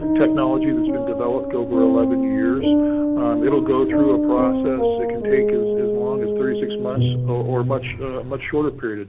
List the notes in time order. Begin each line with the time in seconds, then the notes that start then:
0.00 D#4
0.86 C#4
1.71 C4
2.62 D4
3.46 D#4
3.91 D4
4.36 C4
4.77 A#3
5.21 G#3
6.96 B2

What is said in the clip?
technology that's been developed over 11 years. Um, it'll go through a process. It can take as, as long as 36 months or, much uh, much shorter period